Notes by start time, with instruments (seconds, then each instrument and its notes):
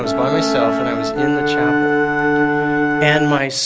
0.00 cello A3, clarinet C#4 E5, horn A4
1.12 cello D3, clarinet D4 F#5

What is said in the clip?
was by myself, and I was in the chapel. And my